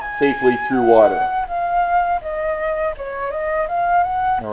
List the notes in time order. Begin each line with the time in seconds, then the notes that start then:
0.00 G#5
0.73 F#5
1.47 F5
2.21 D#5
2.96 C#5
3.31 D#5
3.68 F5
4.03 F#5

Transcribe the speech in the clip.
safely through water. All